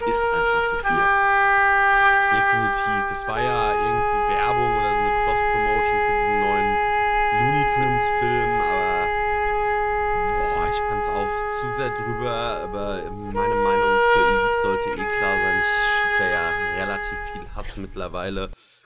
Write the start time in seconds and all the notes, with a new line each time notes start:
0.00 A#4
0.83 G4
3.34 G#4
13.34 A#4
14.97 G#4